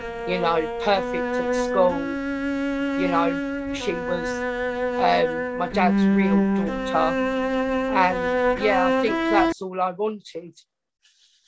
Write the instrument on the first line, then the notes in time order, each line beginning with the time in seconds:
cello
0.00 A#3
0.94 B3
1.90 C#4
3.80 B3
5.72 G3
6.67 C4
8.09 B3
8.59 C4
9.06 E4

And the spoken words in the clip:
you know, perfect at school, you know, she was um, my dad's real daughter. And yeah, I think that's all I wanted.